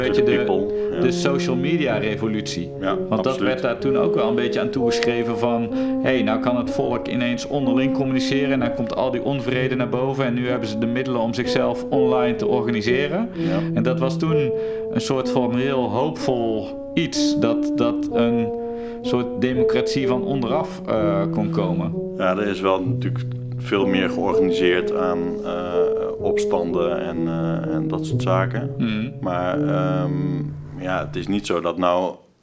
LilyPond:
\new Staff \with { instrumentName = "tuba" } { \time 4/4 \tempo 4 = 63 gis4 f4 cis4 fis4 | gis4 ais4 c'4 cis'4 | c'4 cis'4 cis4 cis'4 | b8 a8 gis8 fis8 e4 a4 |
b4 cis'4 d'4 ais4 | b8 a8 g8 fis8 e4 fis4 | b,4 b8 a8 gis4 a8 gis8 | fis8 e8 dis8 b,8 cis4 d4 | }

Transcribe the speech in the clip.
een beetje de, people, ja. de social media revolutie. Ja, Want dat werd daar toen ook wel een beetje aan toegeschreven van... hé, hey, nou kan het volk ineens onderling communiceren... en dan komt al die onvrede naar boven... en nu hebben ze de middelen om zichzelf online te organiseren. Ja. En dat was toen een soort van heel hoopvol iets... dat, dat een soort democratie van onderaf eh, kon komen. Ja, er is wel natuurlijk veel meer georganiseerd aan eh, opstanden en, eh, en dat soort zaken. Mhm. Maar ehm, ja, het is niet zo dat nou